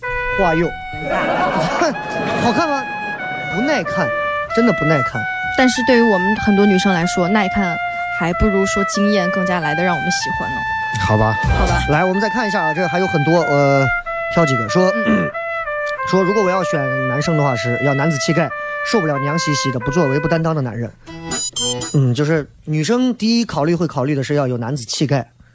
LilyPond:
\new Staff \with { instrumentName = "trumpet" } { \time 4/4 \tempo 4 = 94 b'4 fis''2 gis''4~ | gis''4 fis''4 d''4 e''4 | fis''4 a''4 g''4 f''4~ | f''4 e''4 d''4 g''4 |
a''2 g''4 a''4 | g''4 f''4 e''4 d''4 | e''8 d''8 c''4 d''4 e''4~ | e''4 d''4 c''4 b'4 | }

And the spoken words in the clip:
花釉，好看吗？不耐看，真的不耐看。但是对于我们很多女生来说，耐看还不如说经验更加来的让我们喜欢呢。好吧，好吧，来，我们再看一下啊，这还有很多，呃，挑几个说。说， 如果我要选男生的话，是要男子气概，受不了娘兮兮的、不作为、不担当的男人。嗯，就是女生第一考虑会考虑的是要有男子气概。